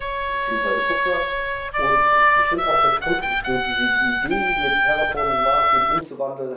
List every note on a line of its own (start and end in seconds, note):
0.00 1.71 C#5
1.73 2.57 D5
2.57 3.00 E5
3.00 3.21 F#5
3.21 3.42 G5
3.43 4.29 F#5
4.29 5.15 G5
5.16 6.01 E5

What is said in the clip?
beziehungsweise Kupfer. Und ich finde auch, das kommt so diese die Idee mit Terraforming Mars, den umzuwandeln,